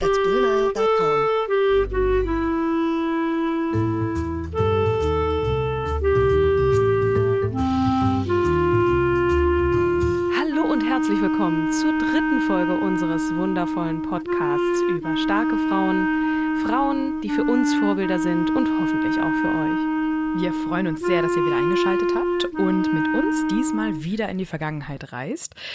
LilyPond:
\new Staff \with { instrumentName = "clarinet" } { \time 4/4 \tempo 4 = 80 g'4 a'4 g'8 fis'8 e'4~ | e'2 a'2 | g'2 c'4 f'4~ | f'2 dis'2~ |
dis'2. f'4 | dis'2. d'4 | dis'1 | f'2 dis'2 | }